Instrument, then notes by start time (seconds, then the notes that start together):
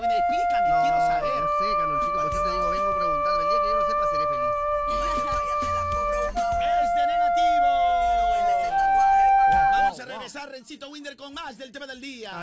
flute
0.00 F5
1.21 D5
6.34 F5
8.69 G5